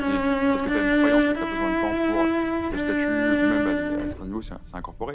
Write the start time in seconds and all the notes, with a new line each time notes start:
0.00 C#4
0.68 D4
1.35 E4
2.74 D4